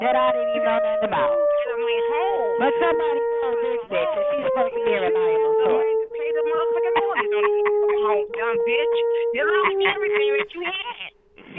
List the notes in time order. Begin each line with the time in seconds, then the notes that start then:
0.00 D#5
1.13 D5
1.65 A#4
3.89 D#5
4.16 D5
4.43 C5
4.72 A#4
4.98 A4
6.10 A#4
7.17 G#4
8.29 A#4
9.38 G#4
9.64 G4
9.92 G#4